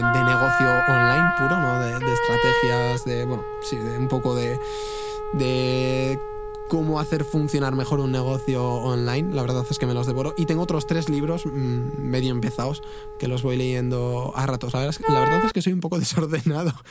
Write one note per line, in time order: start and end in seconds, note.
0.00 2.00 F4
2.00 2.98 A#4
2.98 14.98 G#4
15.03 15.51 A4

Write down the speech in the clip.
negocio online puro, ¿no? De, de, estrategias, de, bueno, sí, de un poco de, de cómo hacer funcionar mejor un negocio online. La verdad es que me los devoro. Y tengo otros tres libros mm, medio empezados que los voy leyendo a ratos. La verdad es que soy un poco desordenado